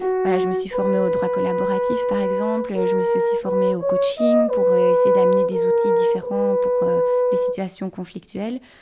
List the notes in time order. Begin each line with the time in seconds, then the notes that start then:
0.00 F#4
0.70 B4
2.74 A#4
3.43 B4
3.79 C#5
4.16 D#5
4.48 B4
5.51 A#4
6.21 B4